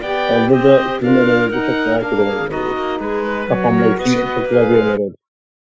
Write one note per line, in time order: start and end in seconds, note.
0.00 0.50 B3
0.00 1.02 G4
0.00 0.50 D5
0.00 0.51 G5
0.50 0.99 C4
0.50 1.00 C5
0.50 1.01 D#5
1.01 1.50 D4
1.01 1.50 F4
1.01 2.25 A#4
1.01 1.51 F5
1.50 1.99 D#4
1.50 2.00 F#5
1.99 2.50 A#3
1.99 2.48 D4
1.99 2.50 F5
2.26 2.49 G#4
2.48 2.76 B3
2.48 3.47 D#4
2.48 2.98 F#4
2.48 3.00 D#5
2.76 2.99 A#3
2.98 3.47 G#3
2.98 3.23 G#4
2.98 3.49 B4
3.23 3.72 B4
3.47 3.97 F#3
3.47 4.48 F#4
3.47 3.97 C#5
3.75 3.99 A#4
3.97 4.45 B3
3.97 4.97 B4
3.97 4.47 D#5
4.45 4.69 A#3
4.45 4.97 G#4
4.52 4.97 F5
4.75 4.97 G#3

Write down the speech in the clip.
Yani burada sizin önerinizi çok merak ederim. Kapanma için Şimdi, çok güzel bir öneri oldu.